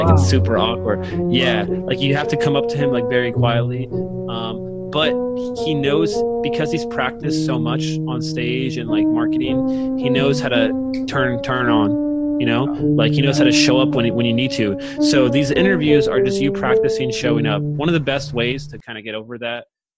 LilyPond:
\new Staff \with { instrumentName = "tuba" } { \time 4/4 \tempo 4 = 108 fis,4 fis4 f4 fis4 | ais4 b4 b,4 fis4~ | fis4 b4 ais8 gis8 ais4~ | ais4 dis2. |
dis'4 c'4 b4 c'4 | cis'4 d'2 d4 | d'4 cis'2 d'8 cis'8 | b8 a8 g4 a4 d4 | }